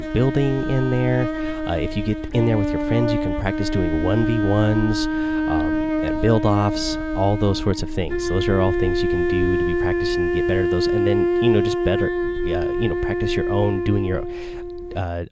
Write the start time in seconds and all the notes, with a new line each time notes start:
0.00 D#4
2.32 D4
3.44 D#4
8.09 F4